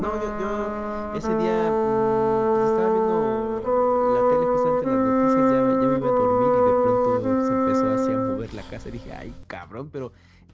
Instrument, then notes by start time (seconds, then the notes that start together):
bassoon
0.00 G#3
1.21 A3
3.63 B3
4.82 C4
6.00 B3
7.21 C4